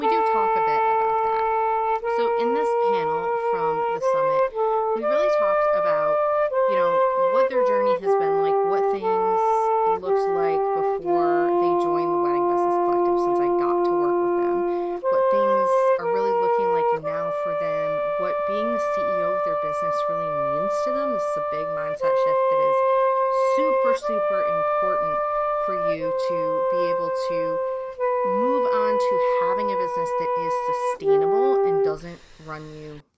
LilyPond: \new Staff \with { instrumentName = "saxophone" } { \time 4/4 \tempo 4 = 60 a'2 ais'2 | c''8 a'8 d''4. c''4 b'8 | g'4 a'4 g'4 f'4~ | f'2. c''4 |
ais'4 d''2.~ | d''2 c''2 | d''2 c''2 | b'2. g'4 | }